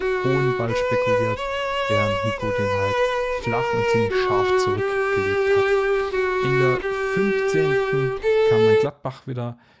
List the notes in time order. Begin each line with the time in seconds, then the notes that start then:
0.00 F#4
0.68 B4
1.36 C#5
2.38 B4
3.42 A#4
4.10 F#4
4.77 G4
6.11 F#4
6.81 G4
8.22 A4